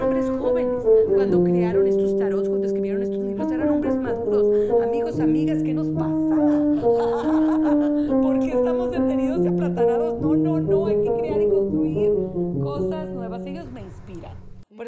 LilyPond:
\new Staff \with { instrumentName = "tuba" } { \time 4/4 \tempo 4 = 141 c'4 b4 a8 g8 f4 | g1 | dis'8 d'8 c'8 ais8 gis4 ais4 | dis2 dis'4 d'4 |
ais4 dis'4 d'4 c'4 | b4 c'4 f4 ais4 | dis4 g8 gis8 ais8 gis8 g8 dis8 | gis8 fis8 f8 cis8 fis2 | }